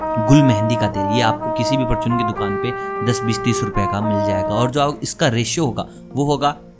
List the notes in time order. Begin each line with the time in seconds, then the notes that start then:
0.00 D#4
0.93 D4
1.39 D#4
2.09 F4
2.35 G4
3.73 F4
4.02 D#4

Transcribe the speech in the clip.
गुल मेहंदी का तेल। ये आपको किसी भी परचून की दुकान पे 10 बीस, तीस रुपए का मिल जाएगा। और जो इसका रेशियो होगा, वो होगा